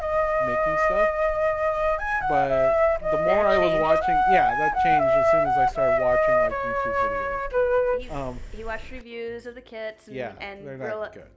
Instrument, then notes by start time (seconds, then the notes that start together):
flute
0.00 D#5
1.98 G#5
2.20 F#5
2.48 E5
3.01 D#5
4.01 F#5
4.48 G#5
4.73 F#5
4.99 E5
5.44 F#5
5.75 E5
5.99 D#5
6.49 C#5
7.51 B4